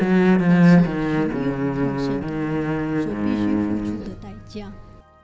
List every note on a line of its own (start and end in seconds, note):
0.00 0.39 F#3
0.39 0.84 F3
0.85 1.30 D#3
1.31 2.21 C#3
2.21 3.10 D#3
3.10 3.99 G#2